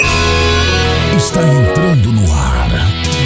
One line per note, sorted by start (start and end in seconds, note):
0.00 0.65 C#3
0.00 0.65 F4
0.00 0.66 G#4
0.00 1.29 C#5
0.65 1.30 F#3
0.65 0.99 F#4
0.65 1.00 A#4
0.99 1.31 E4
0.99 1.29 G#4
1.29 1.64 B3
1.29 1.63 D#4
1.29 1.94 F#4
1.29 1.94 D#5
1.64 1.94 A#3
1.64 1.94 C#4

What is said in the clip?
Está entrando no ar.